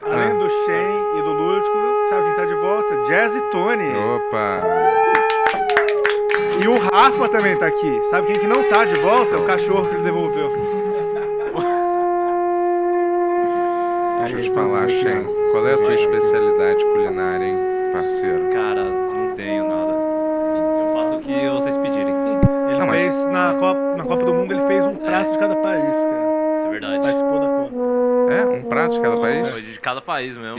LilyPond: \new Staff \with { instrumentName = "horn" } { \time 4/4 \tempo 4 = 65 gis'1~ | gis'4 a'4 gis'2~ | gis'1~ | gis'8 f'2. fis'8~ |
fis'8 gis'2 fis'4.~ | fis'4 dis'2 cis'4~ | cis'2 b8 cis'8 dis'4~ | dis'4 cis'4 b4 ais4 | }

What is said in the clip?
a- além Ah. do Shen e do Lúdico, sabe quem tá de volta? Jazz e Tony. Opa! E o Rafa também tá aqui. Sabe quem que não tá de volta? O cachorro que ele devolveu. Deixa eu te falar, Shen. Qual é a tua aqui, especialidade culinária, hein, parceiro? Cara, não tenho nada. Eu faço o que vocês pedirem. Ele Não, mas- fez, na, é. Copa, na Copa do Mundo, ele fez um prato É. de cada país, cara. Isso é verdade. Participou da Copa. É? Um prato de cada país? Foi de cada país mesmo.